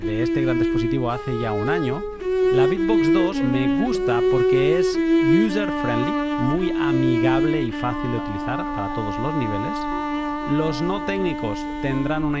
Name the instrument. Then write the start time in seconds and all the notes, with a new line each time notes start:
viola
0.02 E4
1.09 G#4
2.20 F#4
2.76 E4
3.31 C#4
3.86 F#4
4.94 E4
5.48 D4
6.59 E4
7.70 D4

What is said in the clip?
de este gran dispositivo hace ya un año, la Bitbox 2 me gusta porque es user friendly, muy amigable y fácil de utilizar para todos los niveles. Los no técnicos tendrán una